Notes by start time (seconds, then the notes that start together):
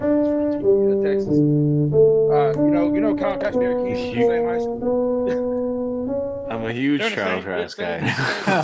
0.00 D4
0.62 G3
1.27 D3
1.91 A3
2.55 D4
3.17 C#4
3.53 B3
4.16 A#3
4.81 B3
6.06 C#4